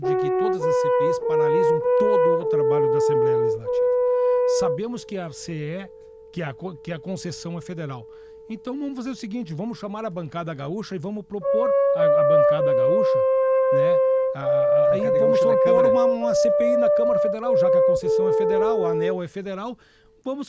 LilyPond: \new Staff \with { instrumentName = "horn" } { \time 4/4 \tempo 4 = 100 fis'4 b'4 ais'4 b'4 | a'2 b'2 | a'1~ | a'1~ |
a'2. cis''4 | d''4 c''2. | d''4 c''2 d''4~ | d''4 c''4 a'2 | }